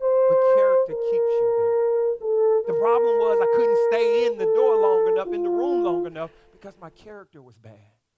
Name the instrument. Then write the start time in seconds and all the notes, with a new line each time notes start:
horn
0.00 C5
0.89 A#4
2.20 A4
2.64 A#4
4.36 A4
5.25 F4